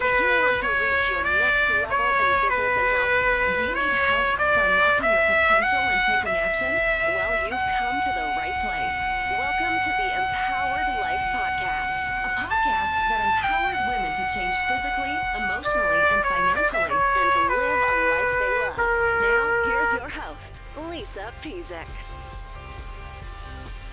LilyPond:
\new Staff \with { instrumentName = "trumpet" } { \time 4/4 \tempo 4 = 96 b'4 cis''4 d''4 cis''4 | b'2 cis''4 d''4 | e''4 fis''4 e''2 | fis''1~ |
fis''1 | a''4. g''8 fis''2~ | fis''4 d''4 cis''8 d''16 e''16 cis''4 | b'2 ais'2 | }